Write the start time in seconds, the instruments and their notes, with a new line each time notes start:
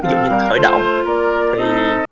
0.00 bassoon F3, clarinet C4, oboe A4, flute F5
0.28 bassoon G3, oboe A#4
0.52 bassoon A3, clarinet F4, oboe C5, flute C5
1.04 bassoon A#3, oboe A#4, flute D5
1.55 bassoon C4, clarinet D#4, oboe A4, flute D#5